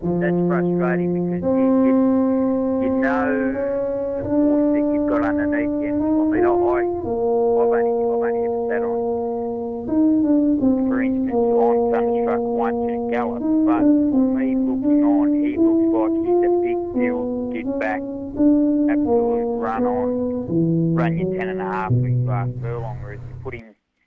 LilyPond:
\new Staff \with { instrumentName = "tuba" } { \time 4/4 \tempo 4 = 85 f2 c'2~ | c'4 cis'4 d'2~ | d'8 dis'8 f'4 ais2~ | ais2 dis'8 d'8 c'4 |
ais2. dis'8 d'8 | c'4 d'4 e'4 f'4 | b4 cis'4 d'4 ais4 | b4 e4 fis4 b,4 | }